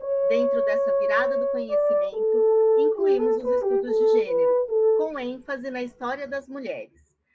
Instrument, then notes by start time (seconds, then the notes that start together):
horn
0.00 C#5
1.68 D5
2.12 A4
2.97 G4
3.18 A4
3.43 B4
3.62 G4
3.86 A4
4.26 B4
4.68 A4